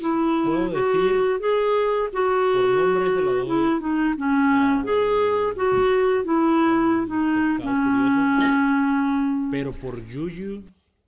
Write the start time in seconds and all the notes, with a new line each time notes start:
0.00 E4
0.71 F#4
1.39 G#4
2.12 F#4
3.46 E4
3.80 D#4
4.17 C#4
4.84 G#4
5.55 F#4
6.24 E4
7.07 D#4
7.62 C#4